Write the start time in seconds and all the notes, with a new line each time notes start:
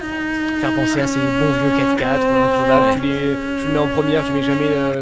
0.00 D#4
0.99 C#4
2.00 C4
2.97 C#4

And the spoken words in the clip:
faire penser à ces bons vieux 4x4 increvables. Ouais. Tu, les, tu le mets en première, tu mets jamais